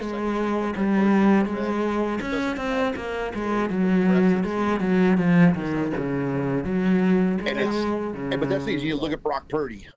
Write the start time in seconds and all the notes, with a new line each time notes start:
0.00 G#3
0.76 G3
1.45 G#3
2.21 C#4
2.57 C4
2.95 A#3
3.34 G#3
3.69 F#3
4.43 G#3
4.80 F#3
5.17 F3
5.55 D#3
5.97 C#3
6.64 F#3
7.41 G#3
8.13 C#3